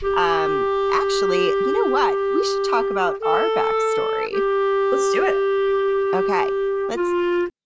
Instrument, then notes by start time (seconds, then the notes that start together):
clarinet
0.01 G4
3.20 A4
4.31 G4
6.94 F4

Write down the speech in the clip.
Um, actually, you know what? We should talk about our backstory. Let's do it. Okay, let's.